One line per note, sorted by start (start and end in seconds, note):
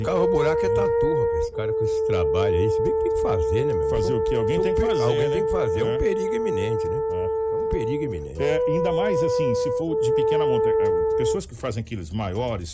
0.00 1.52 A#4
1.52 8.35 A4
8.36 9.87 B4
9.87 11.39 A4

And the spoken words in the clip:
Cava buraco é, é tatu, rapaz. Esse cara com esse trabalho aí, se bem que tem que fazer, né, meu? Fazer o quê? Alguém tem que fazer. Alguém né? tem que fazer. É. um é. perigo iminente, né? É. é um perigo iminente. É, ainda mais assim, se for de pequena monta, é, pessoas que fazem aqueles maiores,